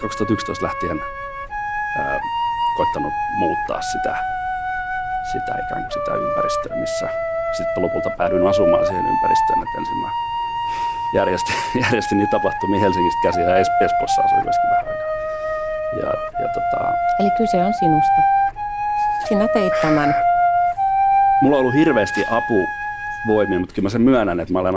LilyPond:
\new Staff \with { instrumentName = "flute" } { \time 4/4 \tempo 4 = 81 cis''2 gis''4 ais''4 | gis''4 fis''2. | d''4 e''2 d''4 | a''4 ais''2. |
gis''4 ais''4 f''4 g''8 f''8 | dis''2 f''2 | g''4 gis''4 dis''4 f''4 | g''4 gis''2. | }